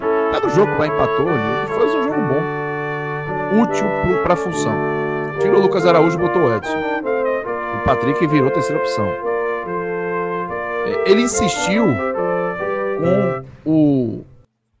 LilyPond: <<
  \new Staff \with { instrumentName = "trumpet" } { \time 4/4 \tempo 4 = 143 a'4. b'8 cis''4 d''4 | cis''4 d''2.~ | d''8. e''4. d''4.~ d''16~ | d''4.~ d''16 f''4 d''4 g''16~ |
g''8. f''8 dis''8 d''2 c''16~ | c''2 d''4 c''4~ | c''4 d''4 e''4 f''4 | e''4 d''2 e''4 | }
  \new Staff \with { instrumentName = "horn" } { \time 4/4 e'4 fis'8 gis'8 a'2~ | a'1~ | a'8. b'4 a'4 fis'4~ fis'16~ | fis'8. g'4 f'2 ais'16~ |
ais'8. c''4 ais'2 c''16~ | c''2 ais'4 a'4~ | a'4 ais'2 c''8 d''8~ | d''8 c''4. b'4 c''4 | }
  \new Staff \with { instrumentName = "trombone" } { \time 4/4 cis'4 d'4 e'4 fis'4 | e'4 fis'2~ fis'8. d'16~ | d'4.~ d'16 cis'4 a4~ a16~ | a8. ais4 c'4 f'4 dis'16~ |
dis'16 d'8 c'4 f'2~ f'16~ | f'1~ | f'2 g'4 f'8 d'8 | e'8 g'8 a'4 g'2 | }
  \new Staff \with { instrumentName = "tuba" } { \time 4/4 a4 d4 a4 fis8 g8 | a4 d2~ d8. fis16~ | fis8. g4 a4 d4~ d16~ | d8. g4 a4 ais4 dis'16~ |
dis'8. a4 ais2 a16~ | a2 ais4 f4~ | f4 ais4 a8 g8 a8 b8 | c'4 f4 g4 c4 | }
>>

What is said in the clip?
Até no jogo que Bahia empatou, ele fez um jogo bom. Útil para a função. Tirou o Lucas Araújo e botou o Edson. E o Patrick virou terceira opção. É, ele insistiu com o,